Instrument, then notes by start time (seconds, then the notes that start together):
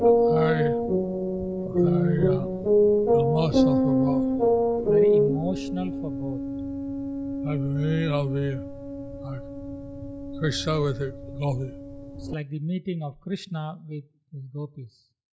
tuba
0.00 A#3
0.88 F#3
1.73 F3
2.20 F#3
2.64 G#3
3.06 A#3
3.53 C4
4.39 A#3
4.84 G#3
5.27 C#4